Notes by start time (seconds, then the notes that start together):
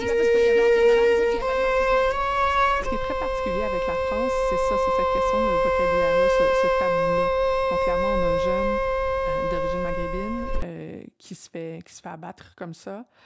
0.00 A#4
1.41 C5
2.11 C#5
2.84 C5